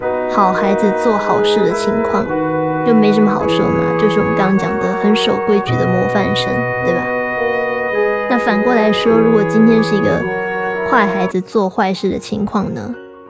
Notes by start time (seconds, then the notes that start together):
0.00 B3 D#4 F#4 B4
0.57 A#3
1.12 G#3 G#4
1.69 E4 A#4
2.25 D#3 F#4 B4
3.39 E3 G#4 C#5
4.50 F#3 F#4 A#4
5.66 B2 B4 D#5
6.81 B3
7.37 A#3
7.90 G#3 G#4
8.48 F#3
9.05 E3 C#5
10.19 F#3 F#4 A#4
10.74 E4